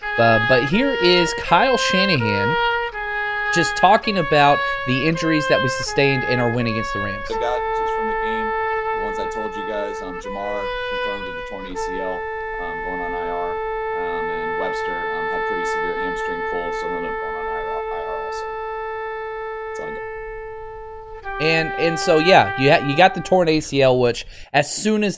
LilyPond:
\new Staff \with { instrumentName = "oboe" } { \time 4/4 \tempo 4 = 82 gis'4 ais'4 c''4 ais'4 | gis'4. cis''4. c''4 | gis'4 cis''4 a'2~ | a'2 b'2 |
a'1~ | a'1~ | a'1~ | a'4 g'2. | }